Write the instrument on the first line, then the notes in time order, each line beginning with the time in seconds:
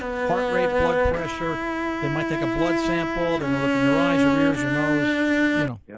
cello
0.00 B3
1.17 E4
3.41 C#4
4.54 D4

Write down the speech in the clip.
heart rate, blood pressure. They might take a blood sample. They're going to look in your eyes, your ears, your nose. You know, Yeah.